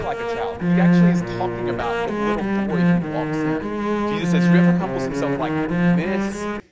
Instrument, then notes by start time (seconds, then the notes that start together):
cello
0.00 A#3
0.60 F3
1.20 A#2
1.79 A#3
2.08 G#3
2.39 G3
2.71 F3
3.01 D#3
3.61 G#3
4.20 F3
4.82 C3
5.10 C#3
5.39 D#3
5.69 F3
6.04 G3
6.32 G#3